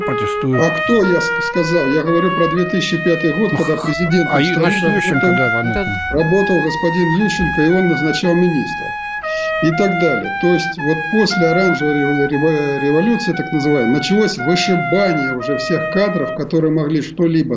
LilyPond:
\new Staff \with { instrumentName = "trumpet" } { \time 4/4 \tempo 4 = 117 gis'4 dis''4 ais'4 b'4 | cis''4 dis''2~ dis''8 e''8 | fis''4 gis''4 f''4 fis''4 | gis''4 ais''4 gis''4 fis''4 |
gis''2 dis''4 f''4 | g''4 gis''4 f''4 fis''4 | gis''2 fis''2 | f''2 dis''2 | }